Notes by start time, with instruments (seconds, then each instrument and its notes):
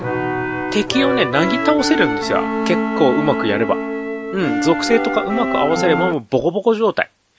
0.00 double bass B2, clarinet D#4, saxophone F#4, trumpet B4
0.89 double bass B3, clarinet F#4, saxophone B4, trumpet D5
1.31 double bass C#4, clarinet E4, trumpet E5
1.57 saxophone A4
1.77 clarinet D4, double bass D4, trumpet F#5
2.20 double bass A3, clarinet C#4, trumpet E5
4.40 double bass D4, clarinet D4, trumpet F5
4.84 double bass B3, saxophone G4
5.27 double bass C4, clarinet C4, trumpet E5
5.69 double bass F3, saxophone A4, trumpet F5